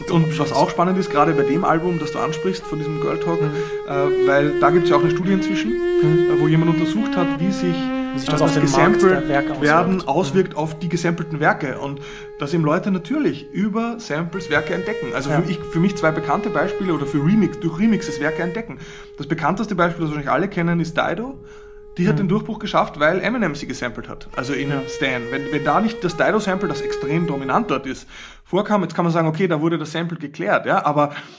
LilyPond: \new Staff \with { instrumentName = "viola" } { \time 4/4 \tempo 4 = 69 ais'4 gis'4 ais'4 gis'4~ | gis'8 fis'8 f'4 dis'8 f'4 dis'8 | cis'8 c'4 cis'8 f'8 dis'8 ais8 gis'8~ | gis'1~ |
gis'8 ais'4 gis'2~ gis'8~ | gis'8 ais'4 gis'2~ gis'8~ | gis'1 | ais'2 gis'2 | }